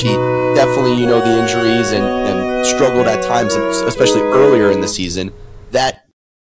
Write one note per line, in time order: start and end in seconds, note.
0.00 0.98 B2
0.00 0.99 D#4
0.00 1.01 F#4
0.00 0.97 B4
0.97 1.95 A#3
0.97 3.45 F#4
0.97 2.45 C#5
0.97 1.95 F#5
1.95 2.93 B3
1.95 2.98 D#5
2.45 3.44 B4
2.96 3.95 F#3
2.96 3.95 C#5
3.45 3.94 E4
3.45 3.94 A#4
3.95 4.95 G#3
3.95 4.95 D#4
3.95 4.94 G#4
3.95 4.93 B4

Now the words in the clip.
he definitely, you know, the injuries and and struggled at times, especially earlier in the season, that